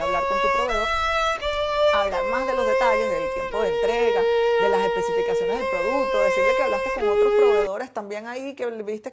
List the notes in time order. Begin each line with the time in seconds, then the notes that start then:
0.00 C#5
0.68 E5
1.40 D5
2.11 C5
3.50 A#4
5.58 C5
6.99 G#4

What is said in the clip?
a hablar con tu proveedor hablar más de los detalles, del tiempo de entrega, de las especificaciones del producto, decirle que hablaste con otros proveedores también ahí, que viste